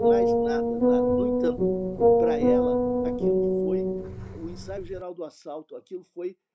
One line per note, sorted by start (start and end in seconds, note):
0.00 0.80 A#3
0.80 1.58 B3
1.58 1.98 F#3
1.99 2.39 A#3
2.41 3.20 B3
3.20 4.00 F#3